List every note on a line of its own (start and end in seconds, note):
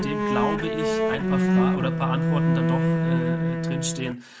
0.00 0.59 G#3
0.60 1.18 A3
1.19 1.78 F#3
1.78 4.12 E3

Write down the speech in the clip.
dem glaube ich ein paar Fragen oder ein paar Antworten dann doch äh, drinstehen